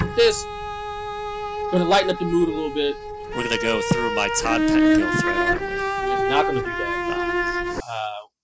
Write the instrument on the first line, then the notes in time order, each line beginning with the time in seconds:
cello
0.00 G#4
3.32 A#4
4.47 D#4
4.99 F4
5.56 G4
6.64 F4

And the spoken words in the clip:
But this going to lighten up the mood a little bit. We're gonna go through my Todd Pettengill thread, aren't we? We're not going to do that. Ah man, Uh,